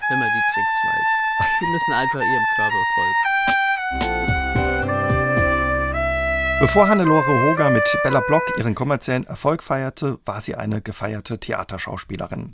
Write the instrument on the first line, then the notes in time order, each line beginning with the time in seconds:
trumpet
0.00 G#5
0.53 A5
1.60 A#5
2.19 A5
2.70 A#5
3.24 G5
3.77 F#5
4.87 D5
5.93 E5
7.04 C5
7.56 D5
8.08 B4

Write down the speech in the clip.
wenn man die Tricks weiß. Die müssen einfach ihrem Körper folgen. Bevor Hannelore Hoger mit Bella Block ihren kommerziellen Erfolg feierte, war sie eine gefeierte Theaterschauspielerin.